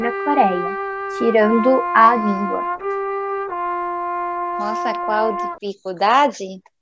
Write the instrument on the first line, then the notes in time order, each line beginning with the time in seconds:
trombone
0.00 G4
1.40 F4
2.79 G4
3.49 F4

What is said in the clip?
na Coreia, tirando a língua? Nossa, qual dificuldade?